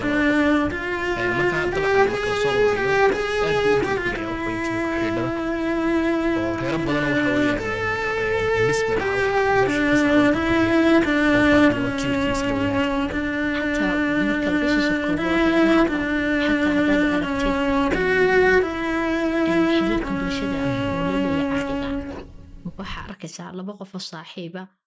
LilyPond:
\new Staff \with { instrumentName = "cello" } { \time 4/4 \tempo 4 = 87 d'4 f'4. g'8 gis'4 | g'8 gis'4 g'16 f'16 e'2~ | e'2 d'4 a'4~ | a'4 g'4 d'4 e'4 |
d'4 cis'2 d'4~ | d'2 e'4 d'4~ | d'4 cis'4 fis'4 e'4~ | e'4 cis'2. | }